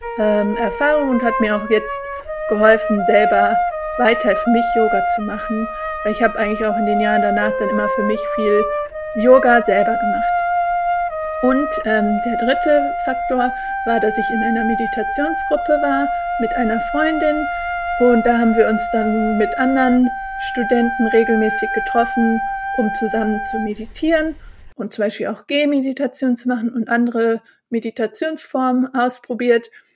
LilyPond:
\new Staff \with { instrumentName = "flute" } { \time 4/4 \tempo 4 = 81 ais'4. c''8 cis''4 dis''4 | f''4 dis''4 f''4 dis''4~ | dis''4 f''4 c''4 d''4 | dis''4 f''2 dis''4 |
f''2 g''2~ | g''4 f''2.~ | f''2. g''4~ | g''1 | }